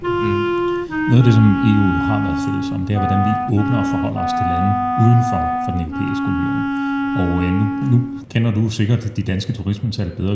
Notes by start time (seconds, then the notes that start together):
0.02 F4
0.88 D#4
1.16 C#4
2.92 B3
3.53 C#4
4.12 B3
5.88 C#4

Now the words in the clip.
Mm. Noget af det, som EU har været fælles om, det er, hvordan vi åbner og forholder os til lande uden for, for den europæiske union. Og øh, nu, nu kender du sikkert de danske turismetal bedre.